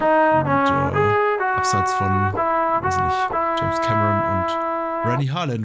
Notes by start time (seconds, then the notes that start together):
0.00 D#4
0.45 C#4
0.93 G#4
1.39 F#4
2.36 E4
2.83 F#4
3.32 E4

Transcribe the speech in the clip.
Und äh, abseits von, weiß ich nicht, James Cameron und Rennie Harlan.